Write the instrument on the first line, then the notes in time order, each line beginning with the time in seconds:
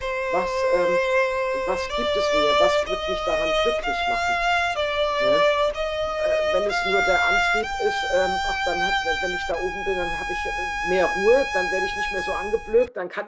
violin
0.00 C5
1.89 D5
2.86 D#5
3.83 F5
4.75 D5
5.74 D#5
6.69 F5
7.62 G5
9.53 G#5